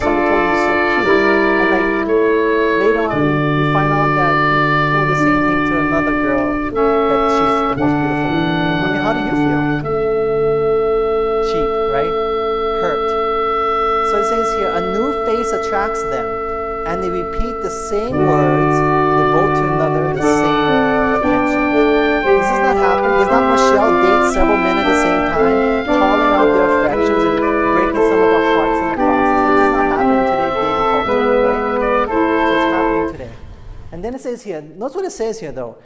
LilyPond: <<
  \new Staff \with { instrumentName = "oboe" } { \time 4/4 \tempo 4 = 58 d''2 cis''4 d''4~ | d''2~ d''8 e''4 fis''8~ | fis''4. e''2~ e''8~ | e''1~ |
e''4. d''2 fis''8~ | fis''8 g''4. e''16 f''16 e''8 f''8 g''8~ | g''8 f''4. e''8 d''8 c''4 | d''4 e''4.~ e''16 d''16 c''4 | }
  \new Staff \with { instrumentName = "flute" } { \time 4/4 a'4 ais'4 a'2~ | a'1~ | a'1~ | a'1~ |
a'2.~ a'8 d''8~ | d''4. c''8 b'8 c''8 d''8 e''8~ | e''4 d''8 c''8 b'4 a'4 | g'4. a'8 b'4 a'4 | }
  \new Staff \with { instrumentName = "saxophone" } { \time 4/4 f'4 e'2 fis'4~ | fis'2~ fis'8 cis'4 d'8~ | d'4. cis'2~ cis'8~ | cis'1~ |
cis'4. fis'2 a'8~ | a'8 d'4 g'4. f'8 e'8 | d'8 c'8 d'4 e'2 | d'4 c'4 b4 e'4 | }
  \new Staff \with { instrumentName = "tuba" } { \time 4/4 d'4 g4 a4 d4~ | d4 d'4. a4 d8 | e8 fis8 d8 a2~ a8~ | a1~ |
a4. d2 d'8 | c'8 b8 a8 g4 c'4. | ais8 a8 b8 a8 gis4 a4 | b4 c'4 gis4 a4 | }
>>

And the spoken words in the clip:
somebody told you you're so cute? And like later on, you find out that he told the same thing to another girl that she's the most beautiful woman in the world. I mean, how do you feel? Cheap, right? Hurt. So it says here, a new face attracts them, and they repeat the same words, devote to another the same attentions. This does not happen? Does not Michelle date several men at the same time, calling out their affections and breaking some of their hearts in the process? Does this not happen in today's dating culture, right? So it's happening today. And then it says here, notice what it says here though.